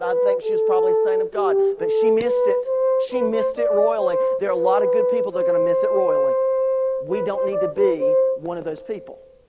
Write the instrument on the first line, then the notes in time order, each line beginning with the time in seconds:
horn
0.00 B4
0.41 A4
1.32 G4
1.77 A4
2.22 B4
2.64 C5
3.10 B4
3.32 C5
3.56 D5
3.98 C5
4.43 B4
5.32 C5
7.08 B4
7.34 C5
7.52 D5
7.76 B4
7.98 C5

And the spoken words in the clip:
I think she was probably a saint of God. But she missed it. She missed it royally. There are a lot of good people that are going to miss it royally. We don't need to be one of those people.